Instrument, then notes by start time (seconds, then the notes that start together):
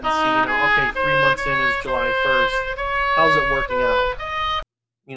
oboe
0.03 D#4
0.46 G#4
0.95 C5
1.36 C#5
1.86 C5
2.77 C#5
3.68 B4
4.18 D#5